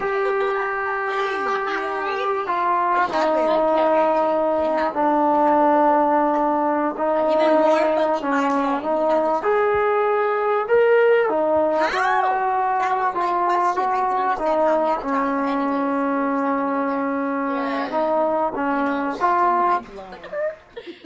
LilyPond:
\new Staff \with { instrumentName = "trombone" } { \time 4/4 \tempo 4 = 97 g'1 | f'4 dis'2. | d'2.~ d'16 dis'8.~ | dis'4~ dis'16 cis'4 dis'4 gis'8.~ |
gis'4~ gis'16 ais'4 dis'4 fis'8.~ | fis'4~ fis'16 f'4 fis'4 dis'8.~ | dis'16 cis'2.~ cis'8.~ | cis'4 dis'4 cis'4 f'4 | }